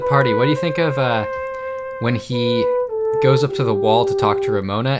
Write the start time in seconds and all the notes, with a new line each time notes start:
0.00 B4
0.55 C5
2.31 B4
2.88 A4
3.48 G4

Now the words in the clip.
party what do you think of uh when he goes up to the wall to talk to ramona